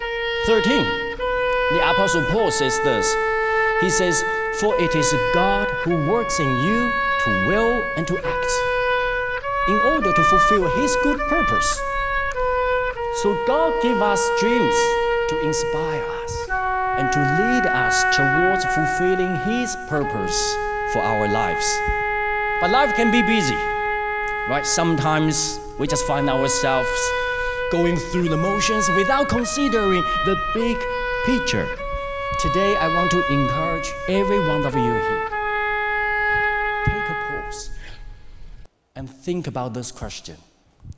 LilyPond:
\new Staff \with { instrumentName = "oboe" } { \time 4/4 \tempo 4 = 51 ais'4 b'4 a'2 | b'4 cis''2 b'4 | cis''8 d''8 b'8 d''8 cis''8 b'8 ais'4~ | ais'2 fis'2~ |
fis'4 gis'2.~ | gis'2 b'2 | cis''4 dis''4 b'4 cis''4~ | cis''4 b'8 a'8 gis'2 | }